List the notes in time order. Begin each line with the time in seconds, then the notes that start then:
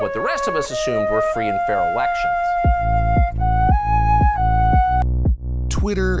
0.00 C#5
0.68 D#5
1.33 F5
3.38 F#5
3.71 G#5
4.36 F#5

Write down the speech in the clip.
what the rest of us assumed were free and fair elections. Twitter